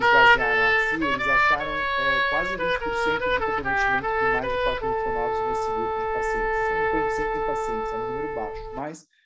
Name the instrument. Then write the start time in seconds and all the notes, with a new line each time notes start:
oboe
0.00 A#4
0.37 A4
1.00 C#5
1.17 D5
1.59 C#5
2.58 B4
2.80 A#4
3.20 B4
3.40 A4
3.64 G4
4.01 A4
4.42 B4
4.81 A4